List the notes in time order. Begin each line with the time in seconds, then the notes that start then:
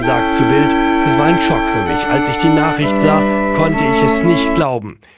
0.00 C#4 E4 A4 G5
1.86 D4 F#5
2.80 G3 B4 E5
3.70 A3 C#4 A4
4.18 E4